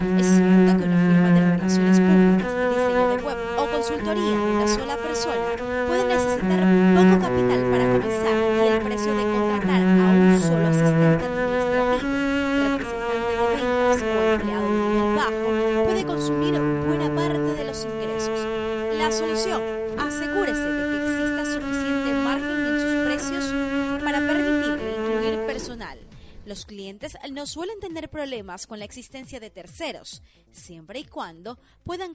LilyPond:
\new Staff \with { instrumentName = "cello" } { \time 4/4 \tempo 4 = 75 fis4 f4 fis4 b4 | ais4 gis4 ais4 b4 | fis4 b,4 a4 gis4 | fis4 e4 b4 cis'4 |
ais4 b8 a8 gis4 a4 | d2 a2~ | a4 d'2 cis'4 | d'4 cis'4 d'4 a4 | }